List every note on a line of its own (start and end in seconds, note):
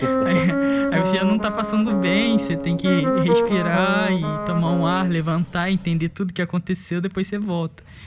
0.00 0.46 C4
0.46 0.92 C#4
0.93 1.37 F#3
1.37 1.84 G#3
1.85 2.78 C#3
2.83 3.02 C#4
3.02 3.25 C4
3.27 3.48 A#3
3.48 3.71 G#3
3.71 4.18 F#3
4.21 4.62 G#3
4.62 5.09 C#3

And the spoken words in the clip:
Aí, aí, você já não tá passando bem, você tem que respirar e tomar um ar, levantar, entender tudo que aconteceu, depois você volta.